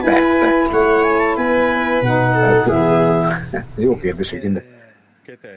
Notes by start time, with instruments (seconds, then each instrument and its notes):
0.00 tuba E4, saxophone E4, viola B4, clarinet G#5
0.71 tuba A3, viola C#5, clarinet F#5
1.03 clarinet G#5
1.18 clarinet A5
1.35 tuba B3, viola B4, clarinet G#5
2.02 tuba B2, saxophone D#4, clarinet F#5
2.33 viola A4
2.67 tuba E3, saxophone B3, viola G#4, clarinet E5